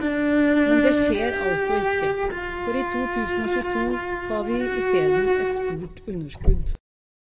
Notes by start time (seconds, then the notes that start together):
0.00 D4
1.14 G4
2.30 F4
4.59 F#4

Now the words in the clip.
Men det skjer altså ikke, for i 2022 har vi isteden et stort underskudd.